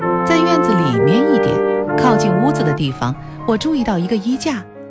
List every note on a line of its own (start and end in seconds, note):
0.00 0.95 F3
0.00 0.94 C4
0.00 0.95 F4
0.00 0.92 A4
0.92 1.86 G3
0.92 1.87 A#3
0.92 2.85 D4
0.92 1.86 G4
1.86 2.80 D3
1.86 2.80 A3
1.86 2.81 F4